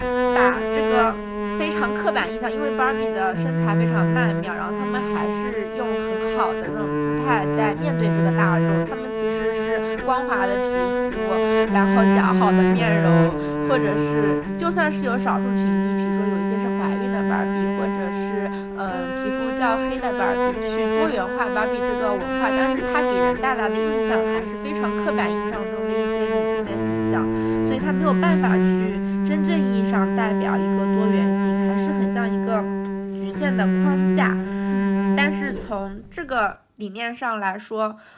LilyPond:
\new Staff \with { instrumentName = "cello" } { \time 4/4 \tempo 4 = 54 b8 a8 gis4 a4 e4 | gis4 a4 d4 e4 | a4 b4 a8 g8 fis8 e8 | d4 g2.~ |
g4 c'4 b8 a8 b4 | c'8 b8 a4 gis4 a4 | a,4 fis4 g2~ | g2 fis4 g4 | }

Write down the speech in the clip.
把这个。非常刻板印象，因为芭比的身材非常曼妙，然后他们还是用很好的那种姿态在面对这个大众。他们其实是光滑的皮肤，然后姣好的面容，或者是就算是有少数群裔，比如说有一些是怀孕的芭比，或者是嗯、皮肤较黑的芭比，去多元化芭比这个文化，但是它给人带来的印象还是非常刻板印象中的一些女性的形象，所以它没有办法去真正意义上代表一个多元性。还是很像一个局限的框架，嗯但是从这个理念上来说，